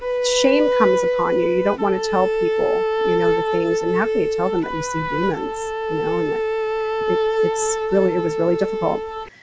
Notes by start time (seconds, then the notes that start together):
0.00 B4
1.77 A4
4.62 B4
5.33 A4